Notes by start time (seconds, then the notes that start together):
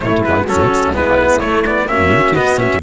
0.00 A3 E4 C#5
0.23 G#3 B3 B4
0.43 F#3 C#4 F#4 A4
0.92 G#3 B3 E4 B4
1.38 A3 C#5
1.66 B3 D5
1.86 A#3 C#4 F#4 E5
2.34 B3 D#5
2.57 C#4 E5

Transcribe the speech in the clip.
könnte bald selbst an der Reihe sein. Nötig sind